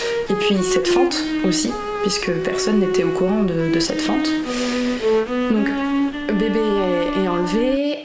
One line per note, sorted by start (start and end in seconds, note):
0.00 0.27 A#4
0.27 0.55 G#4
0.56 0.83 F#4
0.83 1.11 F4
1.11 1.66 D#4
1.69 2.22 G#4
2.22 3.58 F#4
3.58 3.86 E4
3.89 4.43 D#4
4.43 4.99 B3
4.99 5.26 A3
5.26 5.54 B3
5.55 6.11 C#4
6.12 7.77 D4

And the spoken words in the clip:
Et puis cette fente aussi, puisque personne n'était au courant de, cette fente. Donc bébé est, enlevé.